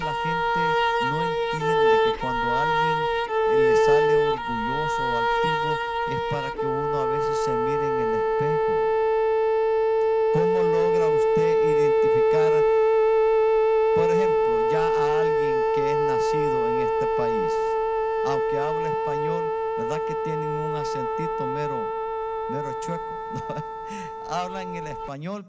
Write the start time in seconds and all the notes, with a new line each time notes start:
0.00 A#4
1.59 A4
2.19 A#4
3.28 A4
4.37 A#4
6.57 A4